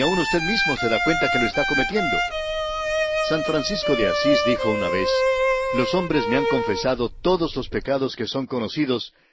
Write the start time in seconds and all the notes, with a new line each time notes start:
0.00 A5
0.38 G5
0.76 F5
1.53 G5
1.95 F5
2.30 D#5
3.82 D5
4.57 C5
6.10 A#4